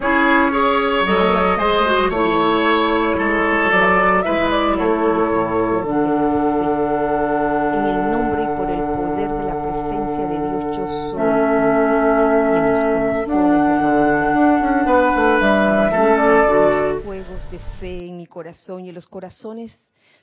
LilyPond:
<<
  \new Staff \with { instrumentName = "flute" } { \time 4/4 \tempo 4 = 113 cis''2 dis''2 | cis''2. d''4 | e''8 d''8 cis''2 fis''4~ | fis''1~ |
fis''1~ | fis''4 e''2.~ | e''4 fis''2.~ | fis''4 e''4. d''4. | }
  \new Staff \with { instrumentName = "oboe" } { \time 4/4 gis'4 cis''2 c''4 | cis''2 a'2 | b'4 a'2.~ | a'1~ |
a'1~ | a'1~ | a'1 | b'2 a'2 | }
  \new Staff \with { instrumentName = "clarinet" } { \time 4/4 e'4 gis'4 a'4 gis'8 fis'8 | e'2. fis'4 | e'2. d'4~ | d'1~ |
d'1~ | d'4 cis'2.~ | cis'4 d'2.~ | d'2 cis'4 fis'4 | }
  \new Staff \with { instrumentName = "bassoon" } { \time 4/4 cis'2 fis4 gis4 | a2 gis4 fis4 | gis4 a4 a,4 d4~ | d1~ |
d1~ | d4 a2.~ | a4 d'4 d4 d'8 cis'8 | b8 a8 g4 a4 d4 | }
>>